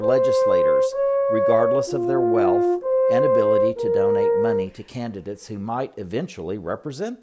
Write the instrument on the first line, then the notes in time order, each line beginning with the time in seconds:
horn
0.00 C5
0.92 C#5
1.87 F4
2.81 C5
3.76 A#4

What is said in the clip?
legislators, regardless of their wealth and ability to donate money to candidates who might eventually represent